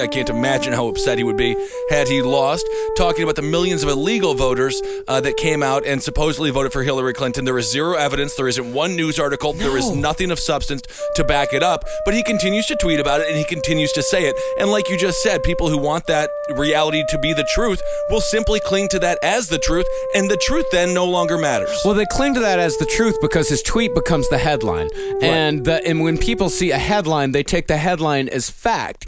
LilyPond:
\new Staff \with { instrumentName = "horn" } { \time 4/4 \tempo 4 = 71 d'4 g'4 b'4 a'4 | g'2 a'4 b'4~ | b'1~ | b'4 d''4 dis''4 d''4 |
c''2. d''4 | dis''4 d''2 c''4~ | c''4 d''4 f''8 a'4. | b'4 a'8 g'8 fis'2 | }